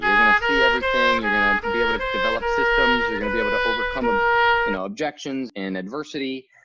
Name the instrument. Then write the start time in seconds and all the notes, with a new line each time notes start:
oboe
0.01 G#4
0.40 A#4
0.81 C5
1.21 G#4
1.62 A#4
1.99 C5
2.41 A#4
3.21 B4
4.02 A#4